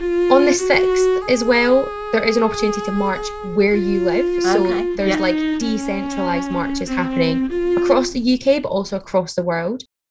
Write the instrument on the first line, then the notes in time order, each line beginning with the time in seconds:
viola
0.00 F4
0.59 F#4
1.21 G#4
3.72 F4
4.99 D#4
5.60 C#4
6.87 C4
7.49 F4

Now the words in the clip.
On the 6th as well, there is an opportunity to march where you live. So Okay, there's yeah. like decentralized marches happening across the UK, but also across the world.